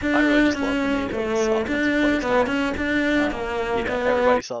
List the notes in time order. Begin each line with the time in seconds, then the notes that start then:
0.01 D4
0.54 C#4
1.11 A3
1.67 D4
2.22 B3
2.46 C#4
2.77 D4
3.30 A#3
3.88 B3